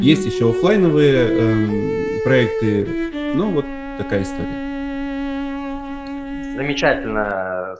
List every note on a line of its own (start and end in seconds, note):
0.01 1.14 F#4
1.14 1.68 E4
1.68 2.82 A4
2.86 3.11 E4
3.11 3.40 D4
3.43 7.29 C#4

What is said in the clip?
Есть еще офлайновые эм, проекты. Ну, вот такая история. Замечательно.